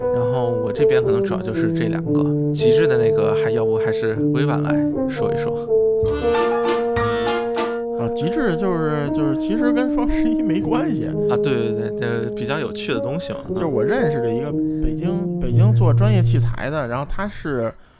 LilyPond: \new Staff \with { instrumentName = "tuba" } { \time 4/4 \tempo 4 = 116 b4. a8 g8 fis8 e4 | d4 a2. | d4 d'8 c'8 ais4 a4 | ais1~ |
ais4. dis'4 d'4 dis'8~ | dis'8 dis4 gis2~ gis8~ | gis4 cis'4 fis8 gis8 ais4 | dis4 f4 ais,2 | }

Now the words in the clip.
然后我这边可能主要就是这两个，极致的那个还要不还是微婉来说一说。啊，极致就是就是其实跟双十一没关系，啊，对对对，呃，比较有趣的东西嘛。啊就是我认识的一个北京北京做专业器材的，然后他是